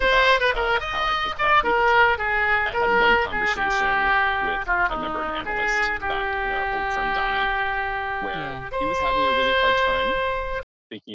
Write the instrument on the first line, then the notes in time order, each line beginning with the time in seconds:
oboe
0.00 C5
0.40 B4
0.55 A#4
0.80 D#5
1.38 D5
1.63 A#4
2.18 G#4
2.73 A#4
3.31 G#4
3.56 G4
4.66 F4
4.88 D#4
5.45 G#4
6.00 G4
8.71 C5